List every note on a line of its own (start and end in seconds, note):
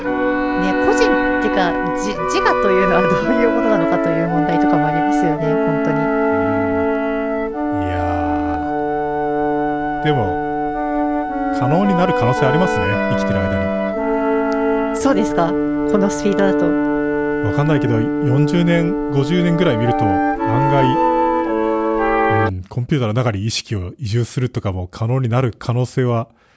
0.00 2.18 B2
0.00 2.14 D4
0.00 2.16 F#4
0.00 2.14 B4
2.14 3.23 B3
2.14 3.20 F#4
2.14 3.75 B4
2.14 3.21 D5
3.20 4.30 C#4
3.20 4.27 E4
3.20 4.27 E5
3.75 11.79 A4
4.27 5.38 D4
4.27 5.40 D4
4.27 5.34 F#5
5.35 7.52 A3
5.35 7.50 C#4
5.35 7.50 E5
7.50 13.93 D4
7.50 8.58 D4
7.50 12.86 F#5
8.58 10.72 D3
10.72 11.26 D4
11.27 11.81 C#4
11.82 12.34 B3
11.82 13.92 B4
12.34 12.87 A3
12.89 13.94 G3
12.89 15.01 E5
13.92 15.01 A3
13.92 15.01 C#4
13.92 21.96 A4
15.01 19.29 D3
15.01 20.35 D4
15.01 19.83 F#5
19.30 20.35 D4
19.83 20.36 G5
20.35 20.89 C#4
20.35 22.49 E4
20.35 21.45 A5
20.91 21.44 B3
21.45 22.49 A3
21.45 22.49 C#5
21.97 22.49 G4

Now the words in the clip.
ね、個人ってか、じ自我というのはどういうものなのかという問題とかもありますよね、本当に。うん。いやー。でも、可能になる可能性ありますね。生きてる間に。そうですか？このスピードだと。わかんないけど、40年、50年ぐらい見ると、案外、うん、コンピューターの中に意識を移住するとかも可能になる可能性は